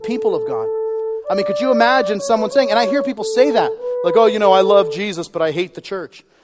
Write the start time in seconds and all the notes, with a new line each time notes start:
0.00 A4
1.24 D5
2.18 C#5
2.35 B4
2.50 C#5
3.17 A4
3.78 B4
4.40 A4